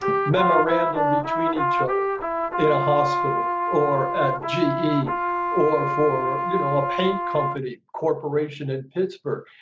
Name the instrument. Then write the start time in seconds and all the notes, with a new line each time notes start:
trombone
0.01 G4
0.36 F4
0.67 E4
0.94 D4
1.24 E4
1.56 F4
1.88 G4
2.21 E4
2.51 F4
4.42 E4
5.07 F4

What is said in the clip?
memorandum between each other in a hospital or at GE or for you know a paint company corporation in Pittsburgh